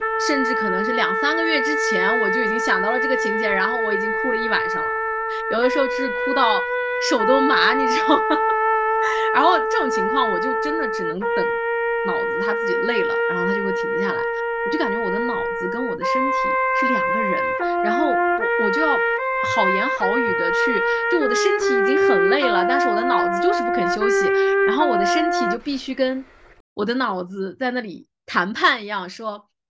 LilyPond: \new Staff \with { instrumentName = "trumpet" } { \time 4/4 \tempo 4 = 75 a'1~ | a'2. b'4~ | b'4 a'2.~ | a'2 ais'2~ |
ais'1 | c''2 f'4 ais'4 | c''4 ais'4. gis'8 g'4 | f'2 g'4 f'4 | }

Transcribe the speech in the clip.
甚至可能是两三个月之前，我就已经想到了这个情节，然后我已经哭了一晚上了。有的时候就是哭到手都麻，你知道吗？然后这种情况，我就真的只能等脑子他自己累了，然后他就会停下来。我就感觉我的脑子跟我的身体是两个人，然后我我就要。好言好语的去，就我的身体已经很累了，但是我的脑子就是不肯休息，然后我的身体就必须跟我的脑子在那里谈判一样，说